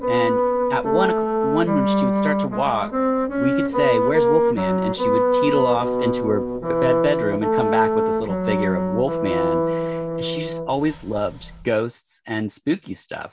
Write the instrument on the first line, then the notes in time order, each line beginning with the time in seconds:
bassoon
0.00 B3
0.83 A3
1.65 G3
2.50 G#3
2.90 C4
3.28 C#4
3.72 B3
4.12 A#3
4.55 F#3
4.97 B3
5.76 B2
6.61 E3
7.40 A3
8.28 F#3
9.04 E3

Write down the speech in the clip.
And at one one when she would start to walk, we could say, "Where's Wolfman?" and she would teetle off into her bed bedroom and come back with this little figure of Wolfman. And she just always loved ghosts and spooky stuff.